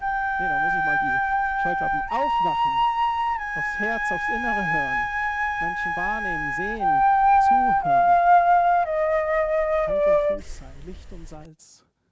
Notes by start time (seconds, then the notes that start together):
0.00 G5
2.08 A#5
3.37 G#5
6.78 G5
7.82 F5
8.85 D#5
9.88 D5